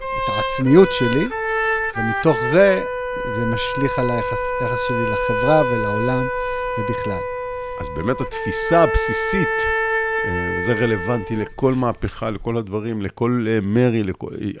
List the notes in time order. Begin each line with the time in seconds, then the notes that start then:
0.00 C5
0.65 B4
1.29 A4
1.94 G4
2.25 A4
2.56 B4
8.31 A4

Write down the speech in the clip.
את העצמיות שלי, ומתוך זה, זה משליך על היחס, היחס שלי לחברה ולעולם ובכלל. אז באמת התפיסה הבסיסית, אה, וזה רלוונטי לכל מהפכה, לכל הדברים, לכל אה, מרי, לכל...